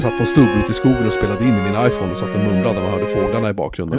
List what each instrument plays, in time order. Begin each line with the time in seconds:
0.00 cello C#4, viola F4, violin C#5 G#5
0.37 cello C4
0.69 cello A#3, viola F#4, violin F#5
1.40 cello G#3, viola G#4, violin F5
1.75 violin D#5
2.08 cello F#3, viola A#4
2.76 cello G#3, viola G#4, violin C5